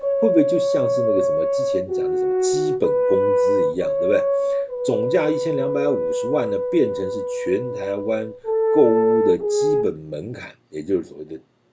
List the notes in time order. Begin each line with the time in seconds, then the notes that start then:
0.00 C#5
1.87 F#4
2.80 B4
3.78 C#5
4.69 B4
8.44 A4
9.39 G#4